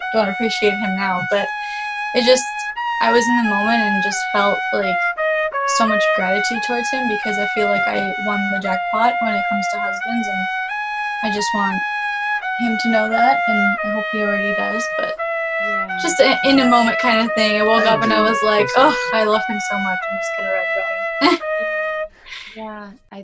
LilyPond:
\new Staff \with { instrumentName = "trumpet" } { \time 4/4 \tempo 4 = 87 fis''2 gis''2 | ais''4 gis''4 fis''4 f''8 dis''8 | cis''8 dis''8 fis''8 gis''4 fis''8 f''8 fis''8~ | fis''8 f''2 fis''4 gis''8~ |
gis''8 ais''8 gis''4 fis''4 f''4 | dis''2 e''4 fis''4 | e''4 dis''4 cis''4 b'4 | fis''4 e''2 dis''4 | }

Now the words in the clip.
don't appreciate him now, but it just I was in the moment and just felt like so much gratitude towards him because I feel like I won the jackpot when it comes to husbands and I just want him to know that and I hope he already does but yeah, just a, in a moment kind of thing I woke I up and I was like oh I love him so much I'm just gonna write about him yeah, yeah. I